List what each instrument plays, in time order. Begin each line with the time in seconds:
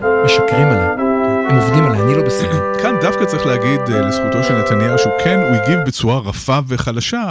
0.00 tuba A3, trombone C4, horn A4, trumpet F5
0.48 tuba B3, trombone D4
0.96 tuba C4, trombone E4, horn G4, trumpet E5
1.44 trombone F#4, horn A4
1.70 trombone F4
1.94 tuba G3, trombone G4, horn B4, trumpet D5
3.91 tuba C4, horn C5, trumpet E5
4.42 tuba B3
4.88 tuba A3, trombone A4, trumpet F5